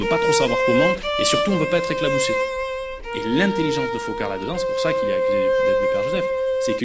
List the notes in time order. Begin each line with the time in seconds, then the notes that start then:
0.01 A#4
0.46 C5
1.02 D5
1.49 C5
3.03 A#4
4.53 C5